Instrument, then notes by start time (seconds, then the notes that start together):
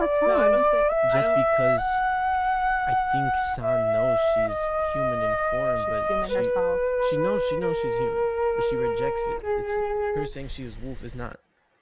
flute
0.00 D5
0.89 E5
1.77 F#5
3.61 E5
4.48 D#5
6.28 B4
7.60 A#4
9.42 G#4